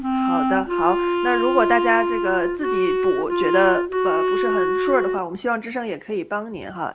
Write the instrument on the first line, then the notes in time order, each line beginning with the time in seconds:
clarinet
0.00 C4
0.66 F4
2.59 F#4
3.26 F4
3.88 F#4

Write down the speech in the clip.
好的，好。那如果大家这个自己补觉得呃不是很 sure 的话，我们希望之声也可以帮您哈。